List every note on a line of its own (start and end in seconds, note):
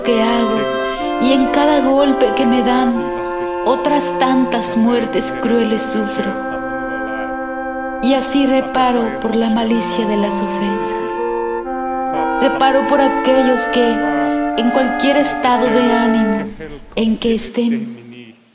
0.00 0.98 C4
0.00 0.97 G4
0.00 1.45 C5
0.00 0.96 E5
0.96 1.94 D4
0.96 1.95 F4
0.96 1.93 F5
1.45 1.93 B4
1.93 2.94 E4
1.93 2.92 G4
1.93 12.09 C5
1.93 2.92 G5
2.92 4.83 F4
2.92 3.84 F4
2.92 4.86 A5
3.84 4.81 F3
4.83 9.71 C4
4.83 9.67 E4
4.83 9.69 G5
9.68 10.15 F3
9.68 12.09 F4
9.68 11.62 A5
10.15 10.64 G3
10.64 11.13 A3
11.15 11.62 A#3
11.62 12.59 C4
11.62 12.60 G5
12.09 13.54 E4
12.09 12.59 A#4
12.59 13.56 C#4
12.59 14.53 A4
12.59 13.31 A5
13.31 13.54 G5
13.54 15.50 D4
13.54 14.53 D4
13.54 15.48 F5
14.54 15.51 B3
14.54 15.51 G#4
15.50 16.47 A3
15.50 16.48 C#4
15.50 16.49 A4
15.50 16.47 E5